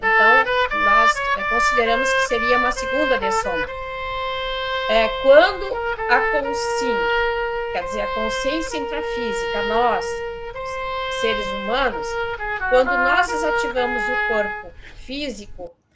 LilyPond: \new Staff \with { instrumentName = "oboe" } { \time 4/4 \tempo 4 = 131 a'4 b'8 d''4 cis''8 d''4 | c''4 d''4 c''4 a'8 b'8 | c''1~ | c''8 ais'8 a'4 ais'2~ |
ais'4 c''2 ais'4~ | ais'2. c''4~ | c''2 ais'4 gis'8 fis'8 | f'4 ais'4 gis'2 | }